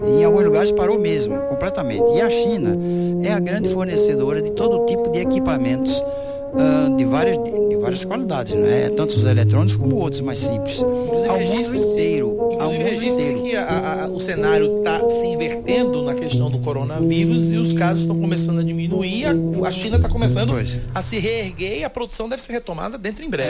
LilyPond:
\new Staff \with { instrumentName = "tuba" } { \time 4/4 \tempo 4 = 92 gis2 cis'4 ais4 | f4. fis8 gis4 ais4 | c'4 cis'4 c'4 ais8 gis8 | fis4 gis4 gis,4 cis4 |
cis'8 b8 ais4 gis4 ais4 | b4 fis4 gis4 ais4 | b4 b,4 e2~ | e4 fis8 e8 fis8 e,8 b,4 | }